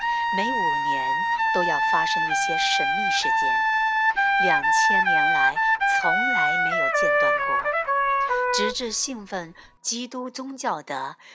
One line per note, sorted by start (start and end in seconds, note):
0.00 1.38 A#5
1.38 2.29 A5
2.29 3.21 G5
3.22 4.14 A5
4.15 4.62 G5
4.62 5.05 A5
5.05 5.51 G5
5.55 5.78 A5
5.79 6.02 G5
6.02 6.70 F#5
6.70 6.92 E5
6.92 7.38 D5
7.38 7.61 C#5
7.64 7.72 D5
7.72 7.84 E5
7.85 8.28 C#5
8.28 8.75 B4